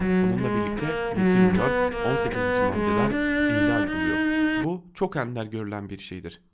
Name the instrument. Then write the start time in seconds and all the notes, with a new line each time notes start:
cello
0.00 F#3
0.39 G#3
0.79 A#3
1.16 F#3
1.56 B3
1.92 A#3
2.34 B3
2.73 G#3
3.10 D4
3.87 D#4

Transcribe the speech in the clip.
Onunla birlikte yetinmiyor, 18. maddeden ihlal buluyor. Bu çok ender görülen bir şeydir.